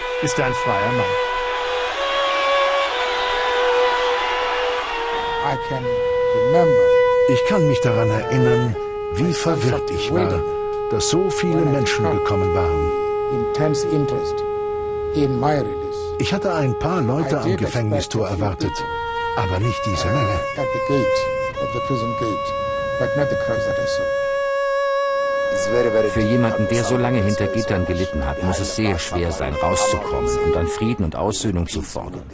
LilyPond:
\new Staff \with { instrumentName = "violin" } { \time 4/4 \tempo 4 = 62 b'2 cis''4 b'4~ | b'4 ais'4 b'2~ | b'8 a'8 gis'2.~ | gis'1~ |
gis'2.~ gis'16 ais'8.~ | ais'16 cis''4 c''4 cis''4.~ cis''16~ | cis''1~ | cis''2~ cis''8 c''8 gis'4 | }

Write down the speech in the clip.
ist er ein freier Mann. Ich kann mich daran erinnern, wie verwirrt ich war, dass so viele Menschen gekommen waren. Ich hatte ein paar Leute am Gefängnistor erwartet, aber nicht diese Menge. Für jemanden, der so lange hinter Gittern gelitten hat, muss es sehr schwer sein, rauszukommen und dann Frieden und Aussöhnung zu fordern.